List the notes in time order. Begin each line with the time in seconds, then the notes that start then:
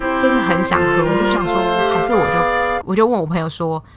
0.00 C4 E4 G4 C5
0.68 F3 F4 A4
1.04 G3 A#4
1.39 A3 C5 F5
1.76 G4
2.09 B3 G#4 D5